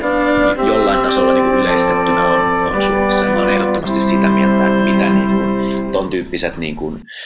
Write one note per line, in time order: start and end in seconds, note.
0.00 0.55 B3
0.00 0.55 D4
0.00 0.54 D5
0.00 0.55 F5
0.54 1.64 C4
0.54 2.72 C4
0.54 1.63 G4
0.54 1.07 E5
1.07 3.80 D5
1.64 2.72 F3
1.64 2.71 A4
2.71 3.81 G3
2.71 3.81 B3
2.71 3.25 G4
3.27 3.82 F4
3.82 6.00 C3
3.82 6.02 G3
3.82 6.00 E4
3.82 6.02 C5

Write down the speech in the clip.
jollain tasolla niin kuin yleistettynä on, on Suomessa. Ja mä oon ehdottomasti sitä mieltä, että mitä niin kuin, ton tyyppiset niin kuin,